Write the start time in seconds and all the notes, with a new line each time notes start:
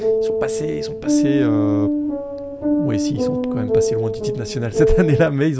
0.00 A3
1.04 D4
2.08 C#4
2.61 D4
3.17 B3
3.68 A3
4.19 G#3
4.73 A3